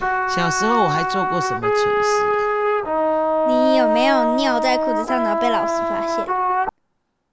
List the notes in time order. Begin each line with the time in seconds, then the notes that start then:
0.00 F#4
1.62 G#4
2.85 D#4
5.07 E4
6.27 F#4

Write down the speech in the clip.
小时候我还做过什么蠢事啊？你有没有尿在裤子上，然后被老师发现？